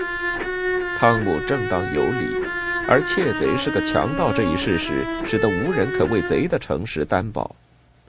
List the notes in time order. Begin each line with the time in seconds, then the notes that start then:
0.00 F4
0.42 F#4
0.81 F4
1.22 F#4
2.45 F4
2.84 F#4
3.01 F4
3.25 D#4
3.44 C#4
3.64 D#4
4.03 C#4
4.65 D#4
4.84 E4
5.27 A4
5.65 G#4
5.83 F#4
6.06 F4